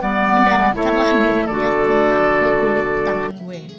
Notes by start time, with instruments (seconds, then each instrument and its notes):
0.00 bassoon G3, clarinet B3, oboe D5, flute F#5
0.73 bassoon A3, clarinet E4, oboe C#5, flute E5
1.45 bassoon D3, clarinet F#4, oboe A4, flute D5